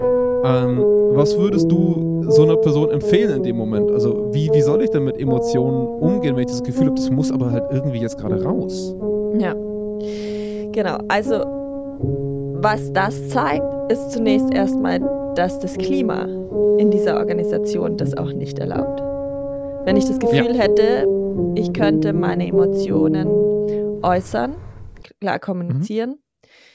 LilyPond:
\new Staff \with { instrumentName = "tuba" } { \time 4/4 \tempo 4 = 80 b4 gis4 e4 a4 | gis8 fis8 gis4 a4 ais4 | b4 c'4 cis'4 fis4 | gis2. cis'4 |
cis2 cis'4 c'4 | cis'4 fis4 gis2 | cis4 cis'4. c'8 ais8 gis8 | g8 f8 dis8 f8 g8 dis8 gis4 | }